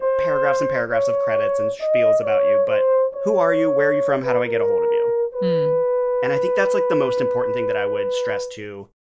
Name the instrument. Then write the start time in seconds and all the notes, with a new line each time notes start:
horn
0.00 C5
0.88 C#5
1.79 D#5
2.22 C#5
2.67 C5
3.13 C#5
4.22 B4
4.44 A#4
5.32 B4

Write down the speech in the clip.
paragraphs and paragraphs of credits and spiels about you, but who are you, where are you from, how do I get a hold of you? Mm. And I think that's like the most important thing that I would stress to